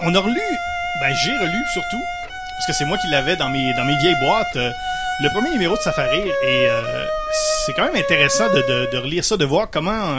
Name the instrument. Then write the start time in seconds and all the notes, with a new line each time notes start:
violin
0.00 F5
2.29 F#5
3.41 F5
4.55 F#5
5.68 D#5
6.26 C#5
6.83 D#5
7.95 C#5